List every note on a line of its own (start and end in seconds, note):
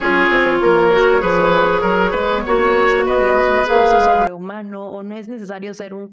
0.00 0.29 C#4
0.00 0.91 F4
0.00 0.57 G#4
0.00 3.05 C#5
0.29 0.60 C4
0.61 1.22 A#3
0.61 1.21 A#4
0.91 1.20 F#4
1.20 1.82 F3
1.20 2.42 G#4
1.20 1.81 B4
1.81 2.13 F#3
1.81 2.10 A#4
2.10 2.45 G#3
2.10 2.41 B4
2.45 3.07 A#3
2.45 3.65 F#4
2.45 3.05 C#5
3.05 3.68 B3
3.05 4.27 B4
3.05 3.67 D#5
3.65 3.98 A#3
3.65 4.26 G#4
3.65 4.27 F5
3.98 4.27 G#3